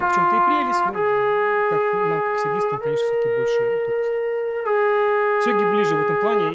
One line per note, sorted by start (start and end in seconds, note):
0.00 0.93 F4
0.93 2.80 G#4
2.80 4.65 A#4
4.65 6.52 G#4